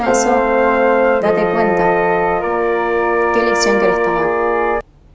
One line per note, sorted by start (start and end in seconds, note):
0.00 1.22 A3
0.00 1.19 C4
0.00 1.23 C5
0.00 1.22 F5
1.19 2.42 F3
1.19 4.79 F4
1.19 2.40 A4
1.19 2.42 D#5
2.40 4.81 A#3
2.40 4.19 A#4
2.40 4.81 D5
4.19 4.79 G#4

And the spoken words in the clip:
a eso, date cuenta qué lección querés tomar.